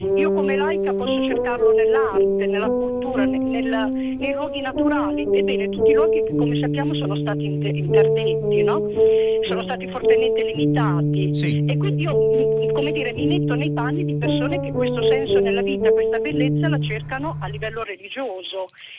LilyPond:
\new Staff \with { instrumentName = "tuba" } { \time 4/4 \tempo 4 = 114 g2 c'8 b8 a4 | g4 b4 c'2 | cis'4 d'4 g4 a4 | d2. a4 |
gis4 a4 fis4 a4 | d2. a4~ | a4 d2 d'8 cis'8 | b8 a8 g4 a4 d4 | }